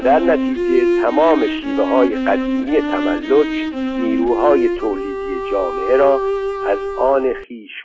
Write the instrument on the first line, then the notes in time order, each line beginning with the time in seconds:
viola
0.00 C4
0.55 F4
1.06 D#4
1.62 C#4
2.11 C4
2.68 D4
3.21 D#4
3.71 C4
4.28 F4
4.79 G4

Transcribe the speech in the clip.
در نتیجه تمام شیوه های قدیمی تملک نیروهای تولیدی جامعه را از آن خیش